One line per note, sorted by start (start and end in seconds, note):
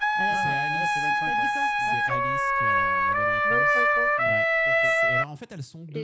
0.00 2.09 G#5
2.09 3.13 C#5
3.13 4.18 D5
4.18 5.23 E5